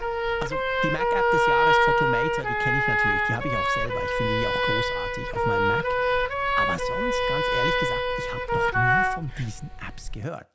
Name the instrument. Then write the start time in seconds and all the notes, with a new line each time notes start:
oboe
0.00 A#4
0.50 C5
0.98 A#4
2.43 G#4
3.39 C#5
3.88 B4
5.34 A#4
5.83 B4
6.29 C#5
6.77 B4
8.47 A#4
8.72 F#4